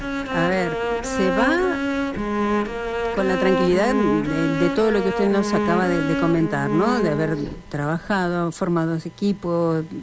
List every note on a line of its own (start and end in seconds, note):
0.00 0.26 C#4
0.26 0.52 C4
0.53 1.03 A#3
1.03 1.56 C4
1.61 2.14 C#4
2.16 2.66 G#3
2.66 3.17 A#3
3.17 3.70 C4
3.71 4.24 G#3
4.25 4.78 C#4
4.78 5.30 A#3
5.30 5.82 G#3
5.82 6.35 C#4
6.39 7.45 G#3